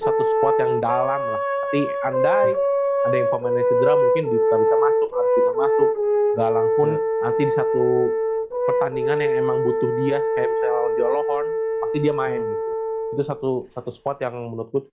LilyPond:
\new Staff \with { instrumentName = "horn" } { \time 4/4 \tempo 4 = 141 a'2 cis''2~ | cis''4 c''4 cis''2 | b'2 a'2 | b'4 a'4 gis'4 a'4~ |
a'1 | b'4 a'2.~ | a'1~ | a'1 | }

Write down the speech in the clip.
satu squad yang dalam lah tapi andai ada yang pemainnya cedera mungkin Difta bisa masuk, Arif bisa masuk, Galang pun yeah. nanti di satu pertandingan yang emang butuh dia kayak misalnya lawan Lohorn pasti dia main hmm. gitu. Itu satu satu spot yang menurutku